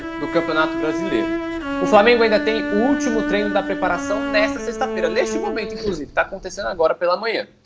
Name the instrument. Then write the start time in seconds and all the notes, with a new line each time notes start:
cello
0.00 E4
1.61 C#4
1.97 D4
3.92 C#4
4.56 A3